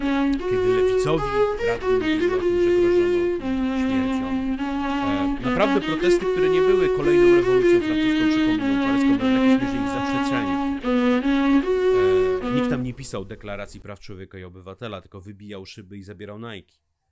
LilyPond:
\new Staff \with { instrumentName = "viola" } { \time 4/4 \tempo 4 = 150 cis'4 fis'2 gis'4 | ais'8 fis'8 dis'8 f'16 fis'16 f'2~ | f'8 c'2. cis'8~ | cis'4. b8 cis'8 dis'8 f'8 fis'8~ |
fis'4. f'4 fis'8 f'8 dis'8~ | dis'4. cis'4. c'4 | cis'2. b4 | cis'4 fis'2 b4 | }